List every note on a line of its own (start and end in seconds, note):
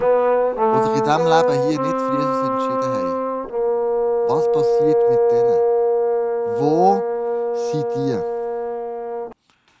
0.00 0.56 B3
0.56 1.14 A3
1.16 1.74 B3
1.74 3.48 C4
3.48 9.31 A#3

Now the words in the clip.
die sich in diesem Leben hier nicht für Jesus entschieden haben? Was passiert mit denen? Wo sind die?